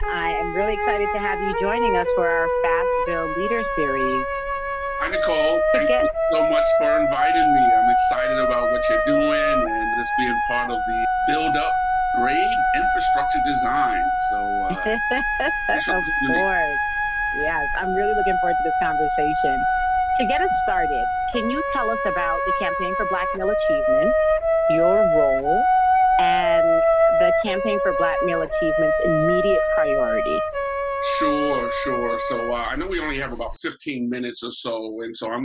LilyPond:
\new Staff \with { instrumentName = "flute" } { \time 4/4 \tempo 4 = 59 gis'4. ais'8 b'4 cis''4~ | cis''4 dis''4 e''4 fis''4 | dis''4. gis''4 fis''4.~ | fis''2~ fis''8 gis''4.~ |
gis''4. fis''2~ fis''8~ | fis''4 cis''2 dis''4 | e''4 fis''4 e''4 cis''4 | dis''2 cis''2 | }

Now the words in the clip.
I am really excited to have you joining us for our Fast Build Leader series. Hi, Nicole. Thank you so much for inviting me. I'm excited about what you're doing and this being part of the build up grade infrastructure design. So, uh, of course. Yes, I'm really looking forward to this conversation. To get us started, can you tell us about the Campaign for Black Male Achievement, your role, and the Campaign for Black Male Achievement's immediate priority? Sure, sure. So uh, I know we only have about 15 minutes or so, and so I'm